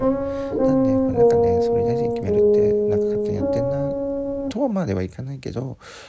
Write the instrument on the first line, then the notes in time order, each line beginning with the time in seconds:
tuba
0.00 C#4
0.58 C4
1.13 A#3
2.25 G#3
3.40 C#4